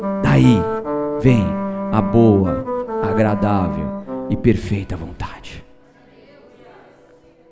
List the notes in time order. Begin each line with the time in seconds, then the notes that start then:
0.00 G3
0.41 A3
0.83 D3
1.24 G3
2.43 C4
2.64 B3
2.86 A3
3.24 G3
4.04 C3